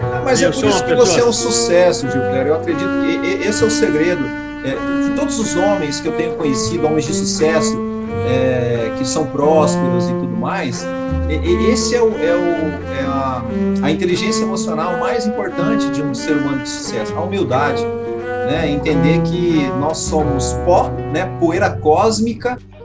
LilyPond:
\new Staff \with { instrumentName = "double bass" } { \time 4/4 \tempo 4 = 89 b,4 b4 ais4 b4 | cis'4 d'2 cis'4 | d'4 ais8 a8 ais8 g8 a4 | ais4 c'4 f2 |
c'4 a4 d'4 c'4 | g4 a4 b4 cis'4 | d'4 gis4 ais4 b4 | e4 fis4 b,2 | }